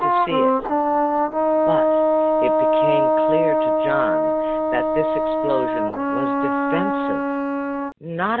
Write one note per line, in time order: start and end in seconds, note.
0.00 0.29 F4
0.29 0.62 C4
0.68 1.31 D4
1.31 5.92 D#4
5.95 7.92 C#4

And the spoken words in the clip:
to see it. But it became clear to John that this explosion was defensive, not